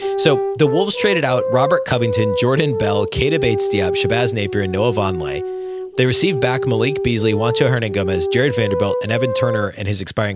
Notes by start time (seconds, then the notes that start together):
0.00 G4
0.60 A4
0.93 B4
1.25 C5
1.88 B4
2.52 A4
3.12 G4
4.36 F#4
5.93 G4
7.15 A4
7.84 G4
8.44 B4
9.05 C5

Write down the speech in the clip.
So the Wolves traded out Robert Covington, Jordan Bell, Keita Bates-Diop, Shabazz Napier, and Noah Vonleh. They received back Malik Beasley, Juancho Hernangomez, Jarred Vanderbilt, and Evan Turner and his expiring